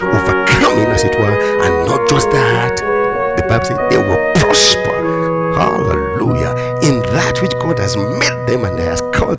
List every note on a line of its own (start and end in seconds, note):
0.00 0.60 F#3
0.00 0.63 C#4
0.00 1.26 F#4
0.00 0.61 A#4
0.61 0.93 B3
0.61 1.25 D#4
0.61 1.86 D#5
0.94 1.25 A#3
1.25 1.85 G#3
1.25 1.56 G#4
1.25 1.89 B4
1.58 1.88 F#4
1.85 2.16 A#3
1.85 2.50 F4
1.85 2.83 A#4
1.85 3.77 C#5
2.20 2.49 G#3
2.49 2.80 F#3
2.49 4.06 F#4
2.80 3.12 G#3
2.80 3.12 B4
3.12 3.43 A#3
3.12 4.37 C#5
3.43 3.74 F#3
3.77 4.09 B3
3.77 5.02 D#5
4.06 4.38 A#3
4.06 4.38 D#4
4.38 4.68 G#3
4.38 5.62 G#4
4.38 5.63 B4
4.68 4.98 F#3
4.98 5.60 E3
4.98 6.26 C#5
5.60 6.23 F#3
5.60 9.36 F#4
5.60 6.25 A#4
6.23 8.73 B2
6.23 9.36 B4
6.23 9.36 D#5
8.75 9.36 B3